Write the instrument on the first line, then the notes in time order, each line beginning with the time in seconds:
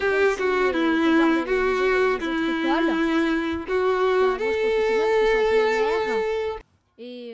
violin
0.00 G4
0.38 F#4
0.73 E4
1.46 F#4
2.20 E4
3.68 F#4
4.38 A4